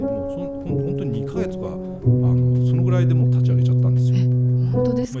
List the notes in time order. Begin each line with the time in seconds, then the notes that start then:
0.00 C#4
0.68 C#3
1.34 F#3
2.04 B2
4.73 B3